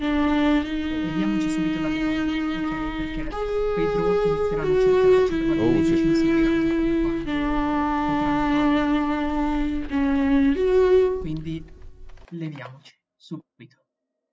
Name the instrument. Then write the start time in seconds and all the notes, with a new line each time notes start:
viola
0.00 D4
0.64 D#4
3.31 G#4
4.63 F#4
5.29 E4
7.25 D4
9.90 C#4
10.55 F#4